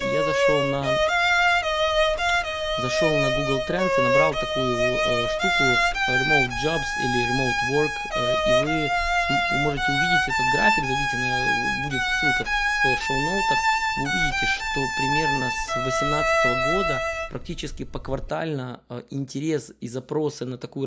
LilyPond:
\new Staff \with { instrumentName = "violin" } { \time 4/4 \tempo 4 = 111 cis''4. dis''8 f''4 dis''4 | f''8 dis''2~ dis''8 cis''4 | dis''2 f''4 g''4 | gis''2. dis''4 |
f''2 fis''4 a''4 | gis''2 fis''4 gis''4 | a''2 fis''8 g''8 a''4~ | a''4 e''2. | }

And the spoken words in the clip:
И я зашел на зашел на Google Trends и набрал такую э, штуку э, Remote Jobs или Remote Work, э, и вы можете увидеть этот график, зайдите на, будет ссылка в, в шоу-ноутах, вы увидите, что примерно с 2018 года практически поквартально э, интерес и запросы на такую